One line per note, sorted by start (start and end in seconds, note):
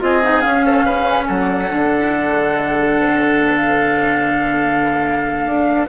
0.00 0.43 C4
0.00 0.21 F4
0.00 0.65 G#4
0.00 0.40 D#5
0.23 0.41 D#4
0.40 1.67 C#4
0.40 0.83 C#4
0.40 1.24 F5
0.65 0.84 A4
0.83 1.25 C#3
0.83 1.26 B4
1.27 1.70 F#3
1.27 5.87 A4
1.27 3.55 F#5
1.68 5.46 D3
1.68 5.87 D4
3.55 5.86 F5
5.46 5.87 D4